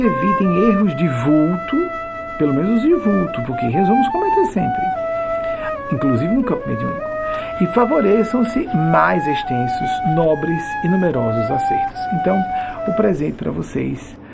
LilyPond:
\new Staff \with { instrumentName = "flute" } { \time 4/4 \tempo 4 = 146 c''4 d''4 e''2~ | e''2. d''4 | e''8 f''8 g''4 a''4 fis''4 | e''4. dis''8 cis''8 dis''8 e''8 b'8 |
cis''4 dis''4 e''2~ | e''4 fis''4 gis''4 fis''4~ | fis''4 gis''2 e''4 | g''4 fis''2 e''4 | }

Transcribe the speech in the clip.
evitem erros de vulto, pelo menos de vulto, porque erros vamos cometer sempre, inclusive no campo mediúnico, e favoreçam-se mais extensos, nobres e numerosos acertos. Então, o presente para vocês